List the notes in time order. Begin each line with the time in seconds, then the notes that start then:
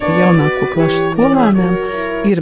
0.00 B3 D4 C#5 D5
0.36 F#4 B4
0.74 E3 G4 C#5
1.14 C#4 A#4 D5
1.34 G#4 E5
1.54 F#3 F#4 A#4 C#5
1.92 E4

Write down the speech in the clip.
ka jaunāko klašu skolēniem ir